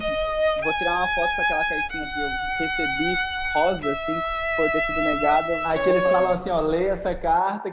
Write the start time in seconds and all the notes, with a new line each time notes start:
0.00 D#5
0.62 G#5
1.89 F#5
3.82 E5
5.74 C#5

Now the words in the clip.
sentido. Vou tirar uma foto com aquela cartinha que eu recebi, rosa, assim, por ter sido negado. Aí que eles falam assim, ó, lê essa carta